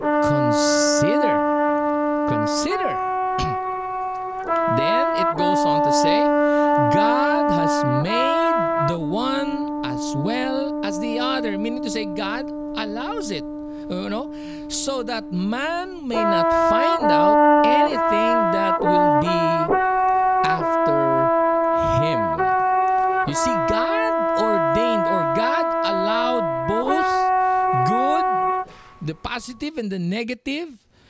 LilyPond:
\new Staff \with { instrumentName = "trombone" } { \time 4/4 \tempo 4 = 67 d'2. fis'4~ | fis'4 e'4 d'2~ | d'4 e'4 d'2~ | d'1~ |
d'2 e'4 d'4 | e'4 d'8 e'8 fis'4 e'4~ | e'4 fis'4 e'2~ | e'2 fis'2 | }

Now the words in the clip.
consider. Consider. Then it goes on to say, God has made the one as well as the other, meaning to say, God allows it you know, so that man may not find out anything that will be after him. You see, God ordained or God allowed both good, the positive and the negative,